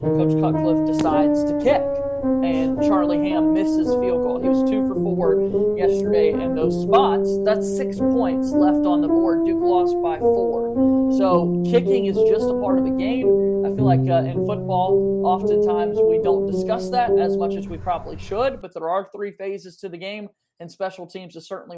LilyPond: \new Staff \with { instrumentName = "tuba" } { \time 4/4 \tempo 4 = 109 dis4 dis'4 d'4 cis'4 | c'4 d'4 dis'4 b4 | c'4 f8 g8 gis8 g8 gis8 c'8 | f8 g2 c'4 d'8~ |
d'8 e'4 f'4 ais4 c'8~ | c'8 f4 g8 a8 b8 c'4 | g4 c4 fis4 g4 | gis4 a8 g8 fis4 g4 | }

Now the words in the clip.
Coach Cutcliffe decides to kick, and Charlie Ham misses field goal. He was two for four yesterday in those spots. That's six points left on the board. Duke lost by four. So kicking is just a part of a game. I feel like uh, in football, oftentimes we don't discuss that as much as we probably should, but there are three phases to the game and special teams is certainly